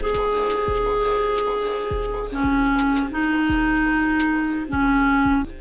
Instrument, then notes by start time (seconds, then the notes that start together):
clarinet
0.01 G#4
2.31 C#4
3.10 D#4
4.68 C#4